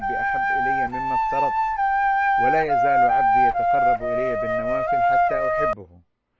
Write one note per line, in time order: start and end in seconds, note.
0.00 0.88 G5
0.91 1.76 A5
1.76 2.64 G5
2.67 3.08 F5
3.08 3.52 G5
3.53 3.97 F5
3.99 4.86 D#5
4.86 5.29 F5
5.29 5.73 D#5